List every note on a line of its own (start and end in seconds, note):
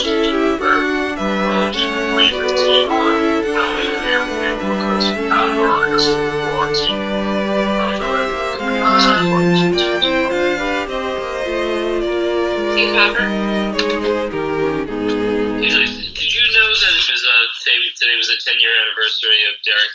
0.00 0.57 C#4
0.00 0.61 E4
0.00 0.31 A4
0.00 0.60 E5
0.31 0.58 G4
0.58 1.17 D4
0.58 1.72 D4
0.58 1.15 F#4
0.58 1.16 F#5
1.16 1.73 G3
1.16 1.73 B4
1.16 1.72 E5
1.72 2.29 A3
1.72 2.29 C#4
1.72 2.30 C#5
1.72 2.29 F#5
2.29 2.85 B3
2.29 2.87 F#4
2.29 2.87 B4
2.29 2.89 D5
2.85 3.42 C#4
2.85 3.45 E4
2.85 4.01 A4
2.85 3.42 E5
3.42 3.73 D4
3.42 5.16 D4
3.42 4.57 F#5
3.75 4.03 C#4
4.02 4.28 B3
4.02 5.16 B4
4.28 4.57 A3
4.59 5.15 G3
4.59 5.73 E5
5.15 5.71 A3
5.15 5.72 C#4
5.15 6.86 A4
5.71 6.85 D3
5.71 7.43 D4
5.71 6.88 F#5
6.86 8.00 G3
6.86 8.00 B4
6.86 8.00 D5
7.45 8.59 G4
8.00 8.29 C4
8.00 9.72 C5
8.00 8.57 E5
8.31 8.58 A#3
8.58 8.87 G#3
8.58 9.15 C4
8.58 9.15 F5
8.87 9.15 G3
9.15 9.72 F3
9.15 10.01 F4
9.15 9.72 A5
9.72 10.01 A#3
9.72 10.01 D5
9.72 10.30 G5
10.01 10.29 C4
10.01 10.28 E4
10.01 10.58 C5
10.28 10.87 D4
10.28 10.57 F4
10.28 10.87 F5
10.58 11.44 G4
10.58 10.86 B4
10.87 11.15 C4
10.87 12.02 C5
10.87 12.00 D#5
11.18 11.45 A#3
11.44 12.02 A3
11.44 13.14 F4
12.00 12.55 A#3
12.00 13.72 A#4
12.00 13.14 D5
12.55 13.12 G#3
13.14 13.74 G3
13.14 14.57 D#4
13.14 13.72 D#5
13.72 14.31 G#3
13.72 14.29 G#4
13.72 14.01 C#5
14.01 14.30 C5
14.30 14.87 D#3
14.30 14.87 G4
14.30 14.85 A#4
14.60 14.88 C#4
14.85 16.02 G#2
14.85 16.03 B3
14.85 16.03 D#4
14.85 15.99 G#4